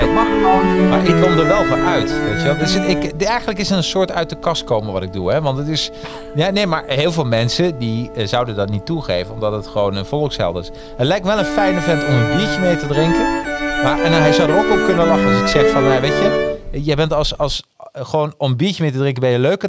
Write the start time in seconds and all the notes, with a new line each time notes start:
0.00 A3 C#4 E4 A4
0.28 G#3
0.53 F#3 F#4
0.77 D4
1.03 E3 E4 G#4 E5
1.28 D3
1.53 C#3 A4
2.08 D3 F#5
2.33 E3
2.59 F#3 D4
2.85 D3
3.09 A3 C#4 E5
11.36 D4 F#5
11.91 D3
12.92 C#4 E4 A5
13.44 D4 F#5
13.96 B3 B4 G5
14.47 A3 F#4 F#5
15.00 G3 B4 E5
15.50 A3 C#4 A4
15.77 G4
16.01 D3 A3 F#4 D5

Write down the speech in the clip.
Dat mag gewoon. Maar ik kom er wel voor uit, weet je wel. Dus ik, eigenlijk is het een soort uit de kast komen wat ik doe, hè. Want het is... Ja, nee, maar heel veel mensen die eh, zouden dat niet toegeven, omdat het gewoon een volksheld is. Het lijkt wel een fijne vent om een biertje mee te drinken. Maar, en hij zou er ook om kunnen lachen. Dus ik zeg van, nou, weet je, jij bent als, als eh, gewoon om een biertje mee te drinken ben je leuker